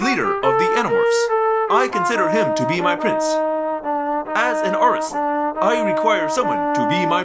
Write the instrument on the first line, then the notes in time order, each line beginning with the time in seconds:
trombone
0.00 F#4
0.22 G4
0.42 A4
0.87 A#4
1.28 A4
1.68 G4
1.92 F4
2.14 D#4
2.79 D4
2.98 D#4
3.83 D4
4.26 D#4
5.12 D4
5.55 D#4
6.40 D4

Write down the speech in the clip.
leader of the Animorphs. I consider him to be my prince. As an aristh, I require someone to be my